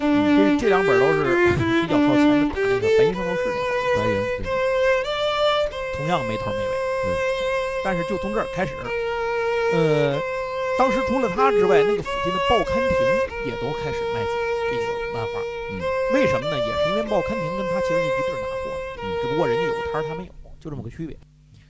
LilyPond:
\new Staff \with { instrumentName = "violin" } { \time 4/4 \tempo 4 = 95 d'4 g'4 f'8 e'8 d'4 | g'8 a'8 b'2 c''4 | d''4 c''2.~ | c''2 ais'2 |
c''2 gis'4 cis''4 | c''4 ais'2.~ | ais'4 c''4 d''4 c''4~ | c''2 ais'2 | }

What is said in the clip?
嗯，这这两本都是比较靠前的，打那个白银圣斗士那会儿的时候。白银对，同样没头没尾。对哎，但是就从这儿开始，呃，当时除了他之外，那个附近的报刊亭也都开始卖这个漫画。嗯为什么呢？也是因为报刊亭跟他其实是一地儿拿货的，嗯只不过人家有摊儿，他没有，就这么个区别。